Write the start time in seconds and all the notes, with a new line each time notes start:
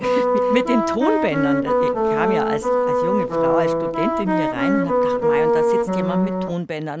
0.00 B3
0.64 E4
0.99 D#4
1.30 C#4
1.65 B3
1.94 A3
2.61 B3
3.29 E3
3.92 E4
4.25 D#4
4.55 C#4
4.86 B3
5.20 A#3
5.85 F#3